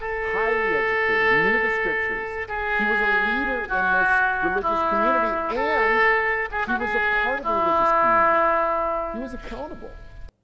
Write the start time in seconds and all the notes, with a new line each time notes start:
0.00 A4
2.48 G#4
3.68 F#4
4.62 E4
5.56 A4
6.51 G#4
6.67 F#4
6.79 G#4
7.43 E4